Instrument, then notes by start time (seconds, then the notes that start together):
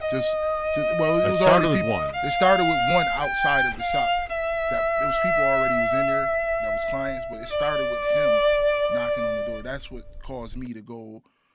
violin
0.00 D#5
2.12 F5
3.20 G5
3.78 F5
4.29 E5
7.50 D5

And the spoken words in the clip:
Just just, well, it, it was started already with one. It started with one outside of the shop. That it was people already was in there. That was clients, but it started with him knocking on the door. That's what caused me to go